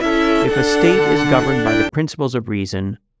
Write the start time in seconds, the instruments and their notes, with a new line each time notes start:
0.00 cello C#4, viola E4, violin A4 E5
0.49 cello D4, viola D4, violin F#5
0.93 cello D3
1.43 cello D4
1.63 viola E4, violin G5